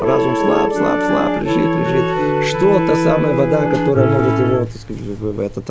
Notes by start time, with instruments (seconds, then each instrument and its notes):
0.00 tuba A3, clarinet E4 C#5, flute A4
0.38 tuba G#3
0.69 tuba F#3, clarinet D4 D5
1.08 flute G#4
1.44 tuba E3, clarinet E4 C#5, flute A4
1.81 clarinet F#4
2.15 tuba D3, clarinet B4
2.50 tuba E3, clarinet E4
3.22 flute G#4
3.60 clarinet D4
3.90 tuba A2, clarinet C#4 A4, flute E4